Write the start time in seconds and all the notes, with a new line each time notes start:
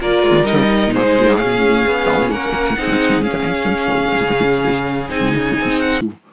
0.00 A#3 F4 A#4 D5
0.22 G#3
0.43 G3 D#4 D#5
0.91 G#3 G#4 C5
1.36 C#4 F5
1.86 B3
2.30 A#3 A#4 F#5
2.77 C4 D#4 G#4
3.21 C#4 F5
4.17 C#3
5.09 C4 D#4 G#5
5.35 C#3
5.60 C4
5.79 F#5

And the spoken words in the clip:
Zusatzmaterialien, Links, Downloads etc. zu jeder einzelnen Folge. Also da gibt es echt viel für dich zu